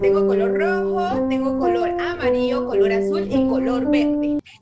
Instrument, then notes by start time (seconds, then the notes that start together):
tuba
0.00 G3
1.10 C4
1.61 F4
2.21 B3
2.71 G3
3.31 C4
3.85 D4